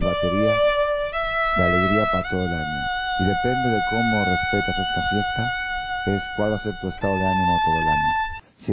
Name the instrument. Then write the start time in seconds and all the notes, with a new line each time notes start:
violin
0.01 D5
1.12 E5
2.23 F#5
7.00 A5